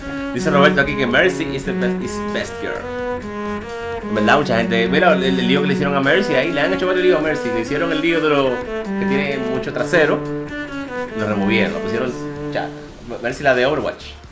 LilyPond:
\new Staff \with { instrumentName = "cello" } { \time 4/4 \tempo 4 = 149 cis'4 fis4 gis4 cis4 | fis4 gis4 ais4 b4 | gis4 ais4 gis4 fis4~ | fis2. b4 |
cis'4 d'4 b4 cis'4 | d'8 cis'8 b8 a8 g4 a4 | d2 d'8 cis'8 b8 a8 | g4 a4 d2 | }